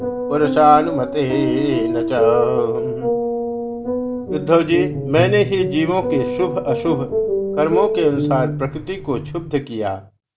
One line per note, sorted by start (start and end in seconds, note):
0.00 0.41 B3
0.41 0.84 C4
0.84 1.27 C#4
1.29 1.70 D#4
1.70 2.13 E4
2.16 3.01 A3
3.01 3.84 A#3
3.84 4.27 B3
4.27 4.69 F#3
4.71 4.92 D3
4.93 5.14 C#3
5.16 5.58 B2
5.58 6.01 F#3
6.01 6.65 B3
6.66 6.85 A#3
6.85 7.07 B3
7.10 7.27 A3
7.27 7.69 G3
7.69 8.12 A3
8.13 8.56 D3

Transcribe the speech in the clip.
पुरुषानुमते न उद्धव जी, मैंने ही जीवों के शुभ अशुभ कर्मों के अनुसार प्रकृति को क्षुब्ध किया,